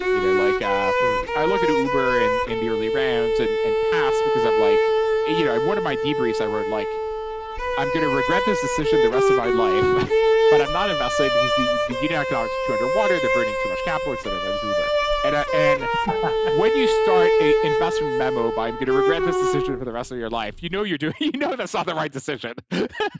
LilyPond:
\new Staff \with { instrumentName = "violin" } { \time 4/4 \tempo 4 = 97 fis'4 b'4 ais'4 b'4 | a'1~ | a'1~ | a'16 b'2 a'8 g'8 fis'8.~ |
fis'16 a'4 d''2 c''8.~ | c''2. d''4~ | d''4 c''8 ais'8 a'2~ | a'2~ a'8 g'8 fis'4 | }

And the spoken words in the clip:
You know, like uh, mm. I look at Uber in, in the early rounds and, and pass because I'm like, you know, one of my debriefs I wrote like, I'm going to regret this decision the rest of my life, but I'm not investing because the, the unit economics are too underwater. They're burning too much capital, et cetera. That was Uber. And, uh, and when you start a investment memo by I'm going to regret this decision for the rest of your life, you know you're doing, you know that's not the right decision.